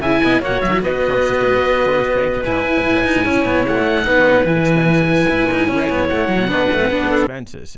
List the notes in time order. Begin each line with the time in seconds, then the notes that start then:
0.00 C#3 E4 E5 G#5
0.23 B3 D#5
0.40 A#3 F#4 C#5 F#5
0.61 F#3 E5
0.81 B3 B4 D#5
2.45 E4 G#5
3.04 D#4
3.25 C#4 C#5
3.45 B3
3.67 A3 F#5
4.03 B3 D#4 B4
4.44 E3 E4 G#5
5.29 E4
5.50 D#4
5.68 C#4 C#5
5.89 B3
6.09 A3 F#5
6.28 F#3
6.47 B3 D4 B4
6.72 A3
6.81 C4
6.90 B3 D4
7.09 A4